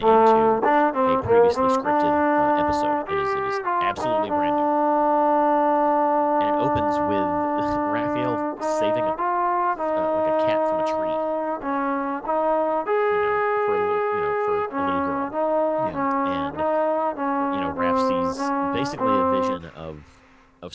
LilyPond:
\new Staff \with { instrumentName = "trombone" } { \time 4/4 \tempo 4 = 98 a4 d'8 c'8 ais8 c'8 d'4~ | d'4 g'4 f'8 dis'8 d'4~ | d'1~ | d'2 dis'4 f'4 |
dis'2. cis'4 | dis'4 gis'2. | cis'4 dis'4 cis'4 dis'4 | cis'4 c'4 cis'4 c'4 | }